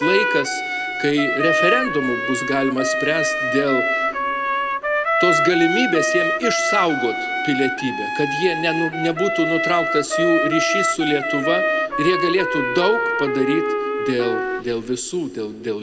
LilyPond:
\new Staff \with { instrumentName = "trumpet" } { \time 4/4 \tempo 4 = 131 b'4 fis''4. e''8 dis''4 | cis''2 dis''2 | e''4 cis''4. d''8 e''4 | fis''4 dis''4 e''4 fis''4~ |
fis''4 gis''2~ gis''8 fis''8 | e''2 dis''4 e''4 | fis''8 e''8 dis''4 cis''4 b'4 | ais'4 gis'2 fis'4 | }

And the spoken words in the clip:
laikas, kai referendumu bus galima spręsti dėl tos galimybės jiem išsaugot pilietybę, kad jie nenu, nebūtų nutrauktas jų ryšys su Lietuva ir jie galėtų daug padaryti dėl, dėl visų, dėl, dėl